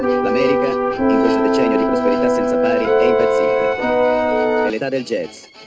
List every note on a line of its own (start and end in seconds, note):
0.00 0.94 B3
0.00 0.96 G4
0.00 0.98 B4
0.00 2.84 G5
0.96 1.89 C4
0.96 3.77 E4
0.96 1.91 A4
1.89 2.83 B3
1.89 2.84 B4
2.84 3.78 A3
2.84 3.76 C5
2.84 4.70 F#5
3.76 4.70 B3
3.76 4.70 D#4
3.76 4.23 B4
4.28 4.70 A4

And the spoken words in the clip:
L'America, in questo decennio di prosperità senza pari, è impazzita. È l'età del jazz.